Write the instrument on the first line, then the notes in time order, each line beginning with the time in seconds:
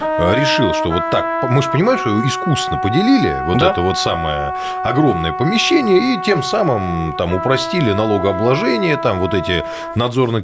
trombone
0.00 D#4
0.89 E4
1.81 F#4
7.27 E4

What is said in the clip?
э, решил, что вот так, мы же понимаем, что искусственно поделили вот да. это вот самое огромное помещение и тем самым там упростили налогообложение, там вот эти надзорные